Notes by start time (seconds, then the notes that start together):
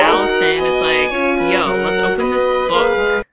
0.00 D#4 F#4 A#4 F#5
0.55 B3 D#5 G#5
1.09 C#4 F4 C#5
1.38 B4
1.62 F#3 F#4 A#4 F#5
2.18 B3 B4 D#5
2.71 A#3 G#4 F5
2.95 G#3